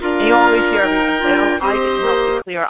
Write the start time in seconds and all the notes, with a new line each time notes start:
0.00 D4 F4 A#4 F5
0.80 D#4 G5
1.19 D4 F4
1.60 C4 G4 C5 D#5
2.01 A#3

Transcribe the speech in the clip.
And you always hear everyone say, oh, I can help you clear.